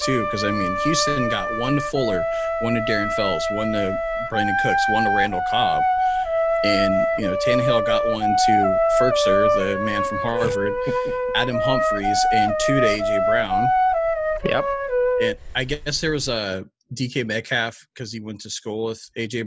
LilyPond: \new Staff \with { instrumentName = "flute" } { \time 4/4 \tempo 4 = 125 d''1 | e''1~ | e''4 g''2 fis''4~ | fis''4 e''2 d''4~ |
d''4 fis''4 e''4 d''4 | cis''4. b'2~ b'8 | dis''4 fis''4 dis''4 e''4 | fis''4 e''8 dis''8 cis''4 b'4 | }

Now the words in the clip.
too. Because I mean, Houston got one to Fuller, one to Darren Fells, one to Brandin Cooks, one to Randall Cobb, and you know Tannehill got one to Firkser, the man from Harvard, Adam Humphries, and two to AJ Brown. Yep. And I guess there was a DK Metcalf because he went to school with AJ